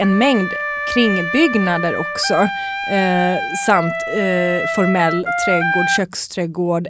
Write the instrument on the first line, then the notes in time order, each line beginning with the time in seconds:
trumpet
0.01 D5
2.22 G5
3.73 E5
5.25 F5
5.60 G5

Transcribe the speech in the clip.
en mängd kringbyggnader också. Eh, samt eh, formell trädgård, köksträdgård,